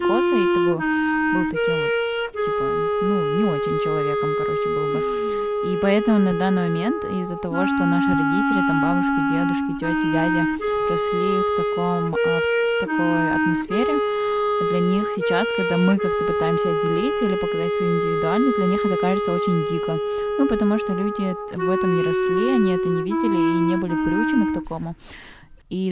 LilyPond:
\new Staff \with { instrumentName = "clarinet" } { \time 4/4 \tempo 4 = 78 f'4 dis'4 ais'4 gis'4~ | gis'1~ | gis'4.~ gis'16 cis'2~ cis'16~ | cis'8. dis'4 gis'2 ais'16~ |
ais'8. dis'4 gis'2 ais'16~ | ais'8. gis'2.~ gis'16~ | gis'1 | fis'2 e'4 dis'4 | }